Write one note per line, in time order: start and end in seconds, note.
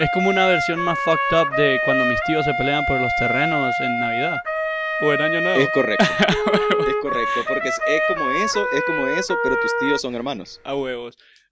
0.00 0.74 F5
0.75 1.49 C#5
1.51 2.21 D#5
2.21 4.43 F5
4.45 6.30 D#5
6.31 7.05 G#4
7.06 7.43 C#5
7.45 7.60 D#5
7.60 7.78 E5
7.79 8.16 D#5
8.16 8.53 C#5
8.53 9.27 B4
9.29 10.03 A#4